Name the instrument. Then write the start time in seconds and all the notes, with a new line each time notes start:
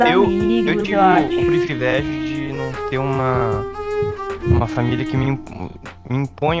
viola
0.00 F4
0.87 D#4
1.28 F4
1.67 D#4
2.53 A#4
2.73 G#4
2.94 G4
3.73 G#4
4.17 G4
4.41 F4
4.62 D#4